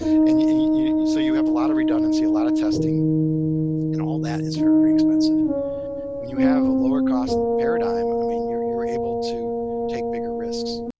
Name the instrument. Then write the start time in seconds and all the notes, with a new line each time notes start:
tuba
0.00 D#4
2.75 D#3
4.55 D#4
5.45 C#4
6.36 C4
7.27 A#3